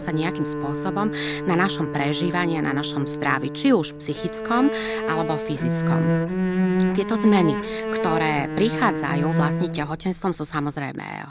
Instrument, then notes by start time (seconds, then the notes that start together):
cello
0.00 D3
4.15 A3
5.59 E3
6.27 F#3
6.95 G#3
7.63 A3
8.37 D#3
9.06 E3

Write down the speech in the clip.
sa nejakým spôsobom na našom prežívaní a na našom zdraví, či už psychickom alebo fyzickom. Tieto zmeny, ktoré prichádzajú vlastne tehotenstvom, sú samozrejme